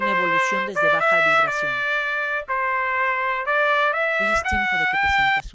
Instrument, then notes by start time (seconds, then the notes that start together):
trumpet
0.00 C5
0.75 D5
1.00 E5
1.47 D5
2.48 C5
3.46 D5
3.93 E5
4.44 F#5
4.93 G5